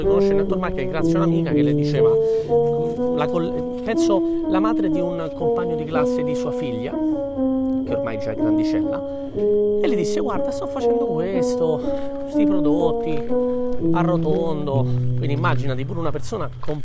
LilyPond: \new Staff \with { instrumentName = "tuba" } { \time 4/4 \tempo 4 = 122 g4 fis4 e4 d4 | a4 ais4 b2 | e'4 dis'4 cis'4 ais4 | b2 dis'8 cis'8 c'4 |
cis'4 dis'4 cis'4 gis4~ | gis4 cis'4 ais4 b4 | cis'4 d'4 ais4 b4 | e4 fis4 b,2 | }